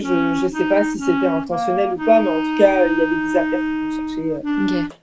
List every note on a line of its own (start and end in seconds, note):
0.00 0.49 C#4
0.50 0.96 D#4
0.96 1.45 C#4
1.48 1.96 A#3
1.96 4.40 D#4
4.41 4.90 D4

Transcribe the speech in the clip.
Je ne sais pas si c'était intentionnel ou pas, mais en tout cas, il y avait des affaires qu'il venait chercher euh,